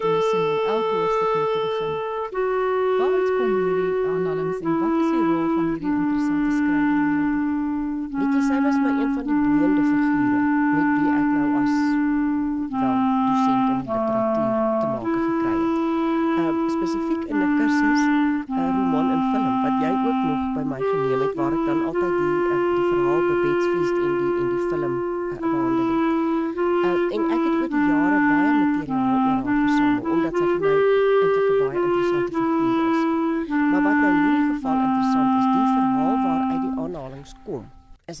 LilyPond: \new Staff \with { instrumentName = "clarinet" } { \time 4/4 \tempo 4 = 52 a'2 fis'2 | e'4 d'2 cis'4 | d'2. c'4 | a4 e'2 d'4 |
c'2 g'8 e'8 f'4~ | f'2 e'4 f'8 e'8 | d'4 c'8 d'8 e'16 f'16 g'4 f'8 | e'4 d'4 c'2 | }